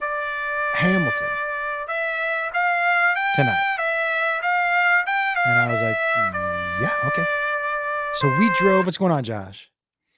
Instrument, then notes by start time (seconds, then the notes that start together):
trumpet
0.00 D5
1.87 E5
2.53 F5
3.15 G5
3.78 E5
4.42 F5
5.06 G5
5.35 F5
5.68 E5
6.32 D5
8.20 C5